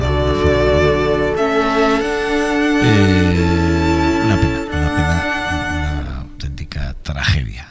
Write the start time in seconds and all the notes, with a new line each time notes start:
0.00 D3 F#4 A4 D5
1.36 A3 C#4 E5
2.00 D4 F#5
3.34 C#4 E4 A5
4.67 D4 F#5